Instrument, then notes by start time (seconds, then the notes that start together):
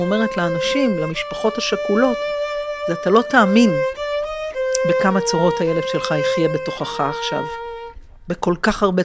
violin
0.00 C5
1.13 D5
3.38 C5
3.96 D5
4.25 D#5
4.54 C5
5.09 A#4
5.66 C5
6.80 A#4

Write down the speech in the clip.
אומרת לאנשים, למשפחות השכולות, זה אתה לא תאמין. בכמה צורות הילד שלך יחיה בתוכך עכשיו. בכל כך הרבה